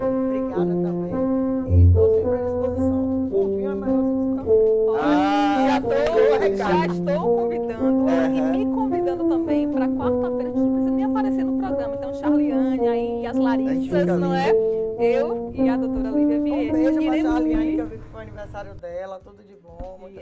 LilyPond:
\new Staff \with { instrumentName = "tuba" } { \time 4/4 \tempo 4 = 108 c'4 f4 c'4 f,8 a8 | b4 c'4 g4 c'4 | a4 d'4 c'8 ais8 a8 g8 | f4 ais4 c'2 |
f'8 e'8 d'8 c'8 b4 c'4~ | c'4 cis'4 d'8 c'8 ais4 | c'4 f4 a4 ais4 | c'4 d'4 dis'2 | }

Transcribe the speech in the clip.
Obrigada também. E estou sempre à disposição. Com vinho é melhor que com café. Olha, ah, já, tô, já estou convidando uhum. e me convidando também para quarta-feira. A gente não precisa nem aparecer no programa. Então, Charliane aí e as Larissas, não ali, é? Né? Eu e a doutora Lívia Vieira. Um beijo para Charliane, que eu vi que foi aniversário dela, tudo de bom, muita